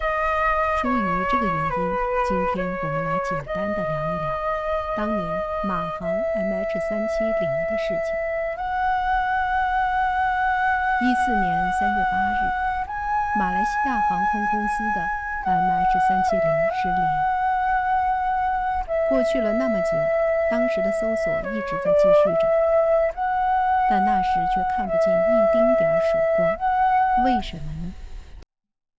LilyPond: \new Staff \with { instrumentName = "flute" } { \time 4/4 \tempo 4 = 70 dis''4 cis''4 b'4 cis''4 | dis''2. e''4~ | e''2 fis''2~ | fis''2. gis''4~ |
gis''2 fis''4 e''8 fis''8~ | fis''2 e''2~ | e''4 cis''8 d''8 e''4 fis''4~ | fis''4 e''2 fis''4 | }